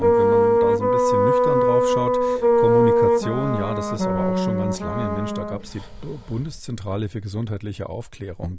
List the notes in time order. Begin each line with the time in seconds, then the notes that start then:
0.00 A#3
0.79 B3
2.40 A#3
3.20 G#3
3.98 F#3
4.78 G#3